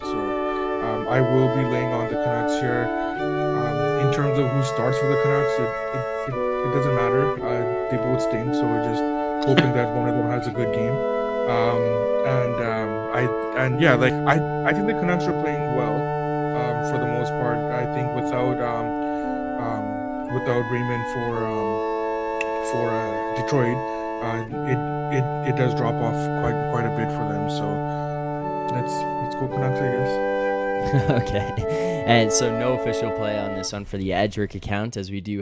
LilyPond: <<
  \new Staff \with { instrumentName = "flute" } { \time 4/4 \tempo 4 = 57 d''4 e''4 fis''2 | e''2 d''4 e''4 | fis''2 e''4 d''4 | cis''4 fis''2.~ |
fis''2.~ fis''16 gis''8.~ | gis''16 a''2. fis''8.~ | fis''2. a''4 | g''2 e''2 | }
  \new Staff \with { instrumentName = "violin" } { \time 4/4 a'2. d''4 | cis''2 b'4 a'4~ | a'2 b'2 | a'1~ |
a'2.~ a'16 b'8.~ | b'16 cis''2. a'8.~ | a'1 | b'2 a'2 | }
  \new Staff \with { instrumentName = "horn" } { \time 4/4 fis'4 e'4 d'8 e'8 fis'8 gis'8 | a'2 fis'8 g'8 fis'8 e'8 | d'2 b2 | e'4 d'2.~ |
d'1~ | d'16 e'2. d'8.~ | d'1~ | d'2 cis'2 | }
  \new Staff \with { instrumentName = "tuba" } { \time 4/4 d'4 cis'4 d'4 d4 | a2 b4 cis'4 | d'2 gis2 | a4 d2.~ |
d4~ d16 d'4 c'4 b8.~ | b16 a2. d8.~ | d2. fis4 | g2 a2 | }
>>